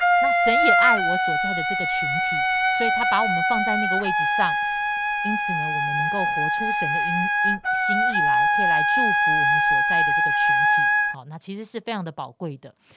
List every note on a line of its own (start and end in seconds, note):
0.00 0.97 F5
0.97 4.02 F#5
4.03 7.59 G#5
7.63 8.13 F#5
8.13 11.14 G#5